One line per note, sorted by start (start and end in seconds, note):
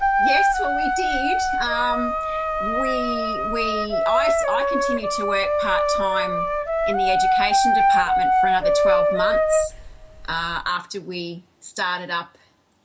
0.00 0.53 G5
0.53 1.64 F#5
1.66 3.88 D#5
3.89 4.43 E5
4.43 4.99 C#5
5.02 6.65 D5
6.65 6.93 E5
6.93 7.48 F#5
7.49 8.05 G5
8.05 8.61 F#5
8.61 9.15 D5
9.15 9.70 D#5